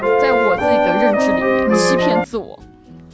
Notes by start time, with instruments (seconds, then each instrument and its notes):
0.00 tuba A3, trombone F4, horn C5, trumpet F5
0.57 tuba B3, trombone D4, horn D5, trumpet G5
1.12 tuba C4, trombone D#4, trumpet D#5
1.40 trombone G4, horn C5
1.69 tuba F3, trombone G#4, trumpet D5
1.96 trombone D4, trumpet D#5
2.14 trumpet F5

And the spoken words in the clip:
在我自己的认知里面、嗯。欺骗自我，